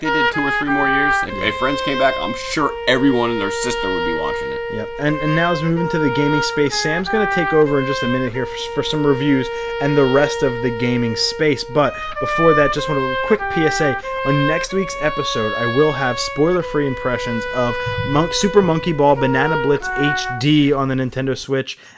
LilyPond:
\new Staff \with { instrumentName = "oboe" } { \time 4/4 \tempo 4 = 94 ais'8 gis'8 g'4 c''2 | ais'1 | c''4 ais'4. gis'8 g'4 | c''4 ais'2.~ |
ais'2~ ais'8 dis''8 d''4 | c''4 g'4 c''4 cis''4~ | cis''2 b'2~ | b'2 ais'4 fis'4 | }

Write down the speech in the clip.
They did two or three more years. If, if Friends came back, I'm sure everyone and their sister would be watching it. Yep. And and now as we move into the gaming space, Sam's going to take over in just a minute here for, for some reviews and the rest of the gaming space. But before that, just want a quick PSA. On next week's episode, I will have spoiler-free impressions of Monk, Super Monkey Ball Banana Blitz HD on the Nintendo Switch